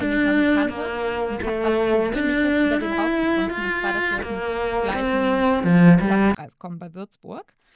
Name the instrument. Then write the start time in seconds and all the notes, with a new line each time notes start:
cello
0.00 D4
0.69 A#3
1.41 A3
2.13 D4
2.80 E4
3.50 F4
4.22 A#3
4.93 C4
5.63 F3
6.00 G3